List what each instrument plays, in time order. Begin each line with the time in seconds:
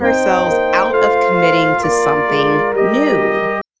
0.00 tuba C4, trombone D#4, horn C5, trumpet G5
0.47 tuba A#3
0.88 tuba A3, trombone F4, trumpet F5
1.79 tuba A#3, horn A#4, trumpet D5
2.27 tuba G#3
2.72 tuba G3, trombone G4, trumpet D#5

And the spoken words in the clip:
ourselves out of committing to something new.